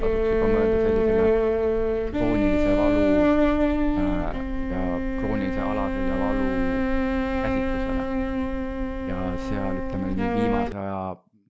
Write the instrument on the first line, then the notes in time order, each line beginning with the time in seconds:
viola
0.00 A3
2.12 D4
4.32 C4
10.17 A#3